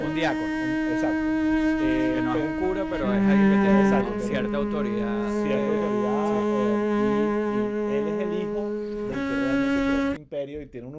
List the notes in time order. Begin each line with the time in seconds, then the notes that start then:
0.00 D#4
3.02 G3
4.04 G#3
9.13 C#4